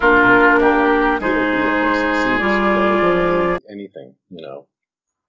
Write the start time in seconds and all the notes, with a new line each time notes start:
0.00 A#3 D4 F4 A#4
0.60 G4
1.20 G#3 D#4 G#4 C5
2.39 G3 F4 D5
3.01 F3